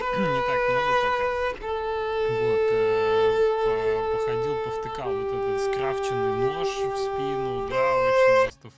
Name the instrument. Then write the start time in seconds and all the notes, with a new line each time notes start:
violin
0.00 B4
1.61 A4
5.02 G4
7.70 C5